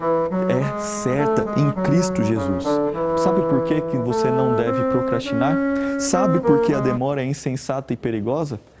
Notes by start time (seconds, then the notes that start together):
0.00 E3
0.30 F#3
0.59 G#3
1.17 A3
1.45 G#3
1.75 F#3
2.34 C#3
2.63 D3
2.92 E3
4.08 A3
4.64 C4
5.24 C#4
6.12 C4
6.42 A#3
6.70 G#3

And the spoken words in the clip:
é certa em Cristo Jesus. Sabe por que, que você não deve procrastinar? Sabe por que a demora é insensata e perigosa?